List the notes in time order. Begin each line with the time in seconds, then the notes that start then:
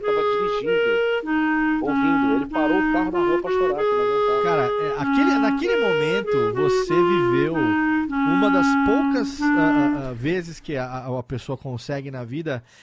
0.00 G#4
0.63 A#4
1.23 D#4
1.83 C#4
2.50 D#4
3.11 F4
3.43 F#4
3.75 G#4
4.99 C#4
5.63 A#4
6.24 G#4
6.53 F#4
6.86 F4
7.50 D#4
8.07 C#4
9.38 D4